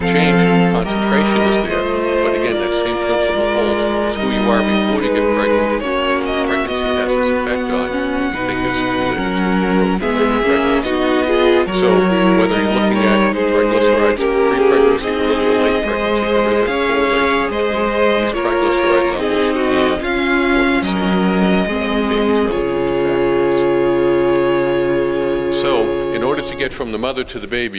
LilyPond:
<<
  \new Staff \with { instrumentName = "violin" } { \time 4/4 \tempo 4 = 72 f''4 dis''2 d''4~ | d''4 dis''4 b'4 cis''8 dis''16 e''16 | dis''8 b'8 fis''2. | e''4 dis''4 cis''4 dis''8 cis''8 |
c''4 ais'8 gis'8 dis''2 | f''4 dis''4 cis''4 dis''4 | f''4 dis''2 cis''4~ | cis''1 | }
  \new Staff \with { instrumentName = "violin" } { \time 4/4 a'4 ais'4 c''4 ais'4~ | ais'2 gis'4 fis'4~ | fis'2 b'4 ais'4 | gis'4 fis'8 gis'8 ais'2 |
gis'4 g'4 gis'4 c''4 | cis''4 c''4 ais'4 gis'8 fis'8 | f'4 ais'4 gis'2~ | gis'1 | }
  \new Staff \with { instrumentName = "viola" } { \time 4/4 c'4 g'4 f'2~ | f'4 dis'2 cis'4 | b4. cis'8 dis'4 cis'4 | b8 cis'8 dis'8 f'8 fis'8 e'8 dis'4~ |
dis'4 cis'4 dis'4 gis'4~ | gis'2 f'4 dis'4 | cis'2 c'4 f'4~ | f'1 | }
  \new Staff \with { instrumentName = "cello" } { \time 4/4 f4 g4 a4 ais4 | gis4 g4 gis4 ais4 | b2 b,4 fis4 | gis8 ais8 b4 fis4 g4 |
gis4 ais4 c'4 gis4 | cis'4 gis4 ais4 c'4 | cis'4 fis4 gis4 cis4~ | cis1 | }
>>